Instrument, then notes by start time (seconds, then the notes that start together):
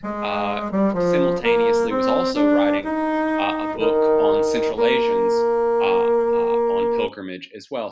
bassoon
0.03 G#3
0.71 G3
0.93 F3
1.43 A#3
1.89 C4
2.34 D4
2.83 D#4
3.79 D#3
4.76 A#3